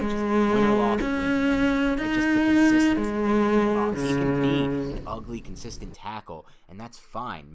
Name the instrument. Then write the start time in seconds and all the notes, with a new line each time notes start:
cello
0.00 G#3
1.01 C#4
1.98 D#4
2.96 G#3
3.93 C#3